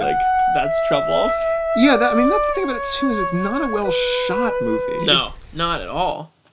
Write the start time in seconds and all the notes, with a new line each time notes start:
0.00 F#5
0.62 E5
1.89 D5
2.53 C#5
3.83 B4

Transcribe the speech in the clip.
like that's trouble. yeah that i mean that's the thing about it too is it's not a well shot movie No, not at all.